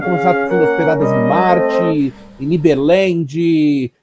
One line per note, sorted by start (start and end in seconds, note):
0.00 0.48 C#4
0.00 1.47 C#4
0.00 0.50 G#4
0.00 0.49 F5
0.48 0.96 A#3
0.48 1.47 A#4
0.48 0.98 F#5
0.98 1.46 G3
0.98 1.97 D#5
1.46 1.94 A3
1.46 1.96 C4
1.46 1.96 C5